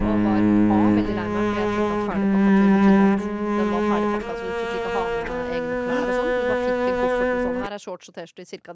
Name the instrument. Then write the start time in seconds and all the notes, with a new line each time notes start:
cello
0.00 G#2
1.05 G#3
2.13 G3
3.18 G#3
4.21 A#3
5.27 B3